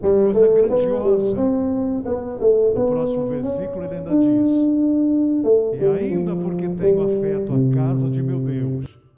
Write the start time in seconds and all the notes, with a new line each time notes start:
0.02 G3
0.33 A3
0.69 B3
1.03 G3
1.36 C4
2.05 B3
2.40 A3
2.75 B3
3.42 C#4
4.09 D4
5.44 A3
5.80 G3
6.09 F3
6.81 G3
7.49 C3